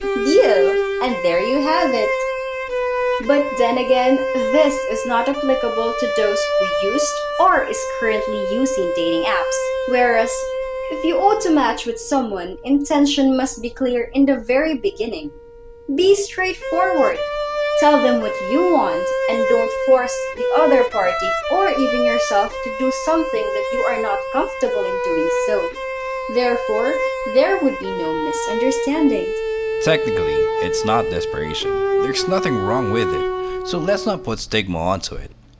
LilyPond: \new Staff \with { instrumentName = "violin" } { \time 4/4 \tempo 4 = 56 g'4 c''4. b'8 c''4~ | c''4 d''2 c''4~ | c''2. ais'4~ | ais'2.~ ais'8 c''8 |
d''4 c''2 b'8 e''8 | d''4 c''2 b'4 | c''2 ais'4 a'4~ | a'4. g'8 fis'2 | }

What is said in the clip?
deal. And there you have it. But then again, this is not applicable to those who used or is currently using dating apps. Whereas, if you ought to match with someone, intention must be clear in the very beginning. Be straightforward. Tell them what you want and don't force the other party or even yourself to do something that you are not comfortable in doing so. Therefore, there would be no misunderstandings. Technically, it's not desperation. There's nothing wrong with it, so let's not put stigma onto it.